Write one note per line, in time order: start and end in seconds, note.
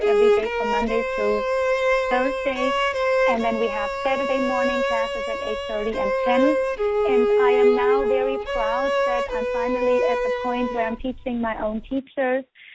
0.00 0.42 G#4
0.44 0.86 A#4
0.86 2.55 C5
2.55 2.93 C#5
2.93 3.35 C5
3.38 5.92 C#5
5.93 6.76 C5
6.76 8.45 G#4
8.45 9.28 C#5
9.28 10.97 B4